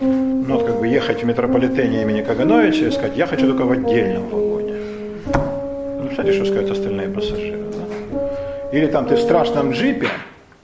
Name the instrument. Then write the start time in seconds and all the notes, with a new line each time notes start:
tuba
0.00 C4
0.49 A#3
1.46 C4
1.92 C#4
2.39 D#4
2.88 C#4
3.35 C4
3.83 A#3
4.29 G#3
5.25 C#4
6.22 G3
7.14 G#3
8.11 C#4
9.06 A#3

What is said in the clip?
Ну вот как бы ехать в метрополитене имени Кагановича и сказать, я хочу только в отдельном вагоне. Ну, представляете, что скажут остальные пассажиры, да? Или там ты в страшном джипе,